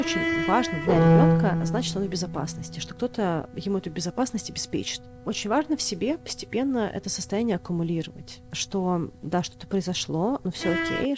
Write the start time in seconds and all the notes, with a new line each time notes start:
0.00 E4
0.93 E3
1.79 B3
10.60 E4